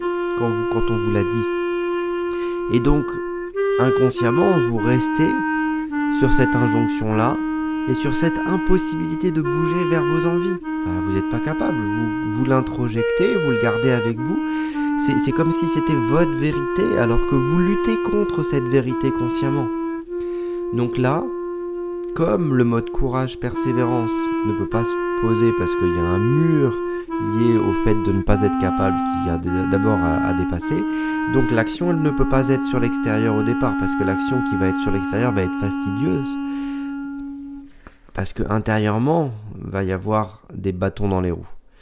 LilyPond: \new Staff \with { instrumentName = "clarinet" } { \time 4/4 \tempo 4 = 51 f'2. g'8 f'8 | dis'4 d'4 dis'2 | f'4 dis'2 ais'4 | dis'8 d'8 e'4 f'2 |
e'4 f'2. | e'4 f'2 e'4 | c'4 cis'4 dis'4 cis'4~ | cis'1 | }